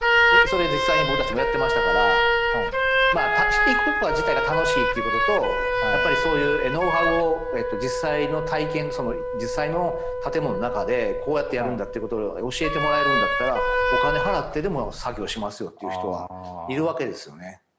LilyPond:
\new Staff \with { instrumentName = "oboe" } { \time 4/4 \tempo 4 = 133 ais'4 c''2 ais'4~ | ais'2 c''4 gis'4~ | gis'4 ais'4 b'4 cis''4 | b'2. cis''4 |
b'1~ | b'1~ | b'1 | cis''2 b'2 | }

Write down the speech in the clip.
えそれ実際に僕たちもやってましたから、はい。まあ、たしていくこと自体が楽しいっていうことと、はいやっぱりそういうえノウハウを、えっと、実際の体験、その実際の建物の中でこうやってやるんだっていうことを教えてもらえるんだったら、お金払ってでも作業しますよっていう人はいるわけですよね。